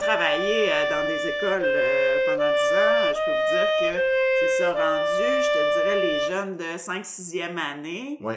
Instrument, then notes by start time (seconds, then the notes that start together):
clarinet
0.00 D5
1.60 C5
2.38 D5
3.14 D#5
3.94 C5
4.74 D5